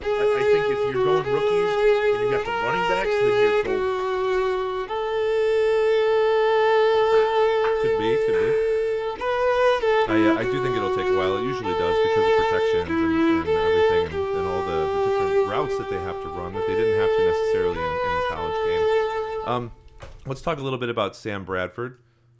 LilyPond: \new Staff \with { instrumentName = "violin" } { \time 4/4 \tempo 4 = 98 gis'4. fis'8 gis'2 | ais'4 gis'4 fis'2 | a'1~ | a'2. b'4 |
a'8 e'8 fis'2 a'4~ | a'4 e'4 a'4 g'4~ | g'2. a'4~ | a'4 b'4 a'2 | }